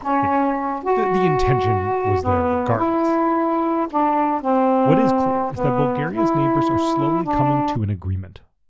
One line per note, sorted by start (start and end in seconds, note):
0.02 0.83 C#4
0.83 2.22 F#4
2.22 2.76 B3
2.76 3.87 E4
3.90 4.41 D4
4.41 5.52 C4
5.55 6.10 B3
6.12 7.23 E4
7.23 7.76 D4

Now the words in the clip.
you know, the, the intention was there regardless. What is clear is that Bulgaria's neighbors are slowly coming to an agreement.